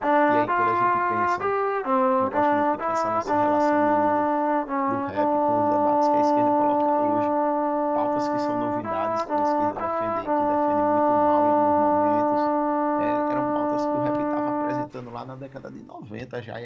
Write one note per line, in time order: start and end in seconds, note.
0.02 0.47 D4
0.47 1.40 F4
1.40 1.85 G4
1.85 2.31 C4
2.32 2.78 D4
2.79 3.26 E4
3.27 4.67 D4
4.67 5.13 C#4
5.13 8.84 D4
8.84 9.28 E4
9.28 9.74 D4
9.79 10.25 E4
10.25 14.90 D4